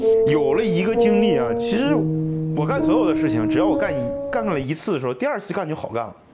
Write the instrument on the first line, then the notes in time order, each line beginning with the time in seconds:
tuba
0.00 A3
0.94 A#3
1.83 D#3
2.78 D#4
3.70 C#4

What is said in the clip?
有了一个经历啊，其实我干所有的事情，只要我干一干了一次的时候，第二次干就好干了。